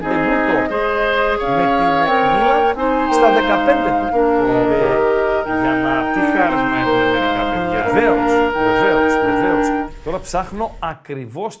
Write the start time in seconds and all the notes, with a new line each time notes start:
0.00 C4 D#4 G#4 D#5
0.69 G#3 G#4 C5
1.38 C#4 C#5 F5
2.05 C4 A#4 G5
2.40 A#3
2.74 C4 D#4 C5 G#5
3.07 A#3 G5
3.41 G#3 F5
4.12 A#3 D4 A#4
4.43 D#5
4.77 D#3 G4
5.44 D#4 G5
6.14 D4
6.47 C4 C5
6.84 A#3
7.14 G#3 F5
7.53 F3
7.83 A#3 D4 A#4
8.53 D#3 D#4 G5
9.20 D4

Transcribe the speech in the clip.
ντεμπούτο με την ε, Μίλαν στα 15 του. Πω, πω. Ε, για να Τι χάρισμα έχουν μερικά παιδιά. ρε Βεβαίως, φίλε. βεβαίως, βεβαίως. Τώρα ψάχνω ακριβώς